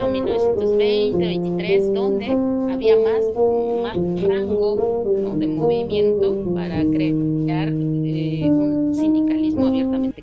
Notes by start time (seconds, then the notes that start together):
0.00 C4
0.28 A#3
0.55 G#3
1.12 F3
1.66 G3
2.27 C4
2.82 A3
3.35 A#3
3.94 F3
4.21 G3
4.48 G#3
4.77 A#3
5.04 G3
5.32 D#3
5.59 A#3
5.90 G#3
6.17 G3
6.44 F3
6.73 D#3
8.41 D4
8.97 D#4
9.56 C4